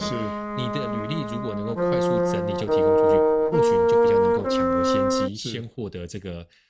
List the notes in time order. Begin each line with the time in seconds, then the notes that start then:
0.00 G#3
1.75 F3
2.66 D#3
3.51 A#3
4.43 C4